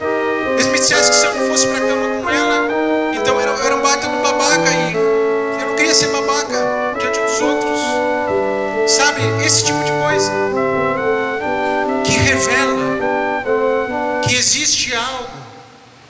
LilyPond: <<
  \new Staff \with { instrumentName = "trumpet" } { \time 4/4 \tempo 4 = 134 dis''2 f''4 dis''4~ | dis''4 f''4 g''2 | fis''2 g''4 e''4~ | e''2~ e''8 d''4 e''8~ |
e''8 fis''2 e''4.~ | e''4. fis''4 b'4 e''8~ | e''8 fis''4 g''4 e''4.~ | e''8 d''8 g''4 fis''2 | }
  \new Staff \with { instrumentName = "horn" } { \time 4/4 ais'4 c''4 d''4 c''4~ | c''4 ais'2 b'4 | cis''4 b'2 a'4~ | a'2~ a'8 b'4 a'8~ |
a'4. b'2 a'8~ | a'2~ a'8 g'4.~ | g'8 a'4 g'2~ g'8~ | g'2 c''4 b'4 | }
  \new Staff \with { instrumentName = "trombone" } { \time 4/4 g'2 gis'4 g'4 | gis'4 f'4 dis'4 e'4 | cis'4 d'2 cis'4~ | cis'2~ cis'8 fis'4 e'8~ |
e'8 d'2.~ d'8~ | d'8 cis'4 d'2 c'8~ | c'4. d'2 c'8~ | c'4 d'4 c'4 d'4 | }
  \new Staff \with { instrumentName = "tuba" } { \time 4/4 dis'4 c'4 b4 c'4~ | c'4 d'4 dis'4 gis4 | ais4 b4 e4 a4~ | a2~ a8 b4 cis'8~ |
cis'8 d'4 b4 g4 a8~ | a8 a,4 d4 g4 c'8 | b8 a4 b4 c'4.~ | c'4 b4 a4 b4 | }
>>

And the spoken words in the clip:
Eles me disseram que se eu não fosse para a cama com ela, então eu era, um baita de um babaca e eu não queria ser babaca diante dos outros. Sabe, esse tipo de coisa que revela que existe algo